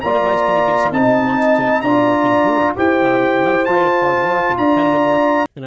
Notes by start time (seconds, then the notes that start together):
0.00 A#3 F4 D5 A#5
0.91 C4 D#4 D#5 A5
1.81 D4 F4 D5 A#5
2.75 E4 G4 C5 G5
3.65 F4 A5
4.57 D4 D5 A#5